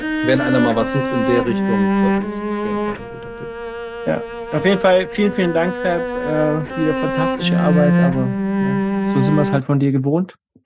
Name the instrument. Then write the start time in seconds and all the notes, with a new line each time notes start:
cello
0.00 D#4
0.35 D4
0.72 C4
1.47 G3
2.21 G#3
2.95 A#3
5.16 B3
6.69 C4
7.38 F3
8.13 G3